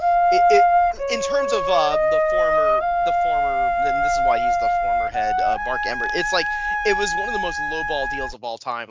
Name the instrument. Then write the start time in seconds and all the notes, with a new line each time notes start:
flute
0.00 F5
0.97 C#5
1.89 D#5
2.80 F5
5.11 F#5
5.54 G#5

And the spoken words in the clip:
it, it in terms of uh, the former the former and this is why he's the former head uh, Mark Emmert. It's like it was one of the most lowball deals of all time.